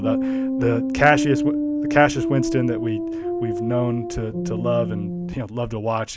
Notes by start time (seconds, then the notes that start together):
0.00 C4
1.06 D4
2.14 E4
3.21 F4
4.32 F3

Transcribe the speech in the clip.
The the Cassius the Cassius Winston that we we've known to to love and you know love to watch.